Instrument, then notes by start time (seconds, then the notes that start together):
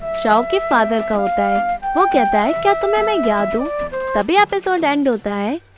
flute
0.00 E5
1.17 F5
1.81 G5
2.41 E5
3.58 D5
3.91 C5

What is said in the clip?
शाओ के फादर का होता है। वो कहता है क्या तुम्हें मैं याद हूँ? तभी एपिसोड एंड होता है।